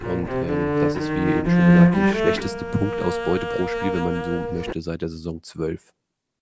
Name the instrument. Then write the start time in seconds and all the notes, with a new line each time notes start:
cello
0.02 A#2
0.26 C3
0.47 D3
0.98 D#3
1.45 F3
1.93 G3
2.13 A3
2.39 A#3